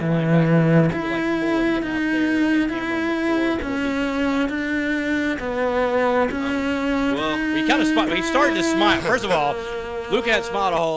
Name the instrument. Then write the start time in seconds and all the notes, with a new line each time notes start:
cello
0.00 E3
0.92 E4
1.82 D#4
2.69 E4
3.61 C#4
4.49 D4
5.39 B3
6.31 C#4
7.17 D#4
8.10 E4
8.98 A#3